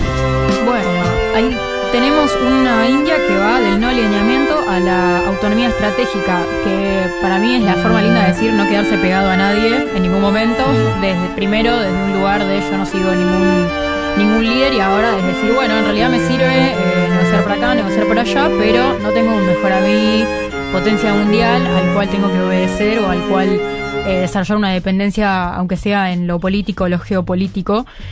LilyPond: <<
  \new Staff \with { instrumentName = "violin" } { \time 4/4 \tempo 4 = 79 e''4 f''4 g''4 e''4 | f''4 g''4 a''4 g''4~ | g''4 a''4 g''4 a''8 g''8 | f''4 e''2 f''4~ |
f''4 a''4 g''4 e''4 | f''4 g''4 f''8 e''8 d''8 c''8 | d''4 c''4 gis''4 f''4 | cis''4 dis''2 f''4 | }
  \new Staff \with { instrumentName = "violin" } { \time 4/4 c''2 d''4. c''8~ | c''8 b'8 c''2.~ | c''2 d''4 a'4~ | a'1~ |
a'4 d''2 c''4~ | c''1 | b'4 c''2 gis'4~ | gis'4 ais'4 gis'2 | }
  \new Staff \with { instrumentName = "viola" } { \time 4/4 g'4 a'4 g'2 | f'4 g'4 f'4 g'4~ | g'4 f'2 e'4 | d'4 cis'2 d'4~ |
d'4 f'4 d'4 g'4 | c'8 d'8 e'8 c'8 a'4 d'8 e'8 | f'4 dis'2 cis'4~ | cis'2 c'4 gis4 | }
  \new Staff \with { instrumentName = "cello" } { \time 4/4 c'4 a4 b4 c'4 | d'4 e'4 f'2 | e'4 f'4 f4 cis'4 | d'4 a2 d4~ |
d4 d'4 ais4 c'8 ais8 | a4 e4 f4 g4~ | g4 gis2 cis8 dis8 | f4 fis4 gis4 cis4 | }
>>